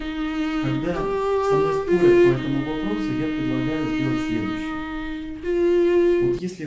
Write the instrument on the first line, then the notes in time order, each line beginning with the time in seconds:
viola
0.00 D#4
0.94 G4
1.87 F4
2.35 D#4
5.43 F4